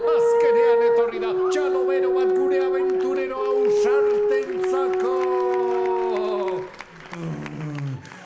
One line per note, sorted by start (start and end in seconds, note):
0.00 1.11 A#4
1.13 3.35 F#4
3.36 4.46 G#4
4.46 6.69 F#4